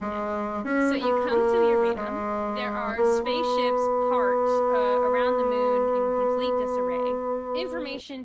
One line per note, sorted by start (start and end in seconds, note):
0.00 0.64 G#3
0.64 0.96 C#4
1.01 1.29 B3
1.29 1.94 A#3
1.95 2.93 G#3
2.96 3.23 A#3
3.23 7.96 B3